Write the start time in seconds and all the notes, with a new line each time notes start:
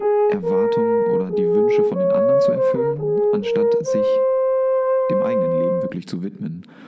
0.00 G#4
0.43 A#4
1.29 G#4
1.92 C#5
2.55 C5
2.74 A#4
2.98 G#4
3.42 A#4
3.84 C5